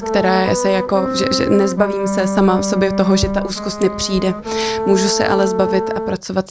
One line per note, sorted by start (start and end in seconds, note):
0.00 0.43 A3
0.43 0.87 B3
0.92 1.76 C4
1.76 3.52 G3
3.54 4.42 G#3
4.44 6.17 A3